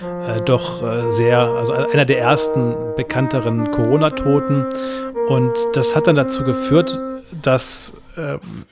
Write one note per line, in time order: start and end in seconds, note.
0.00 0.98 F3
0.98 2.02 A#3
2.07 3.07 D#3
3.07 3.55 D#4
3.55 4.07 D4
4.10 5.13 C4
5.13 6.17 A#3
6.18 7.21 C4